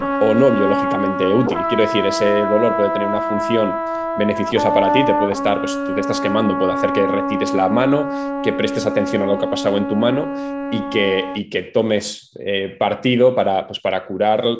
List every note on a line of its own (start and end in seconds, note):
0.00 1.50 C#4
1.54 4.55 E4
4.55 5.31 D4
5.32 11.39 C#4